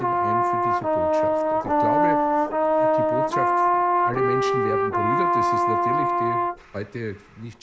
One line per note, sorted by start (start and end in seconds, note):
0.00 0.82 F4
0.82 1.64 D#4
1.67 2.50 D4
2.51 3.31 D#4
3.31 4.13 F4
4.15 4.92 G4
4.92 6.56 F4